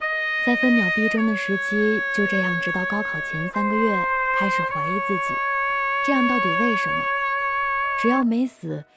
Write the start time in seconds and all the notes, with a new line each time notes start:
0.01 D#5
1.17 C#5
3.53 C5
4.69 C#5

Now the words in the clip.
在分秒必争的时期，就这样直到高考前三个月开始怀疑自己，这样到底为什么？只要没死，